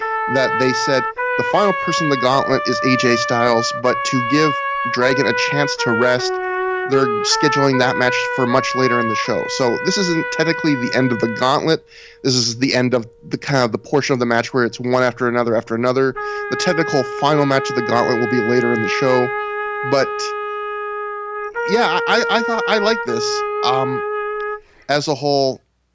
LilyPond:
\new Staff \with { instrumentName = "trumpet" } { \time 4/4 \tempo 4 = 78 a'4. b'8 cis''4 d''4~ | d''4 cis''4. b'4 ais'8 | fis'4 gis'8 a'8 b'4 cis''4 | b'2. ais'4~ |
ais'1~ | ais'4 gis'2.~ | gis'1 | ais'2 gis'2 | }